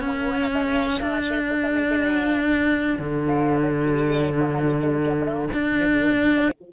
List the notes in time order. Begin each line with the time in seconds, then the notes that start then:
0.00 C#4
1.00 D4
2.98 D3
5.53 D4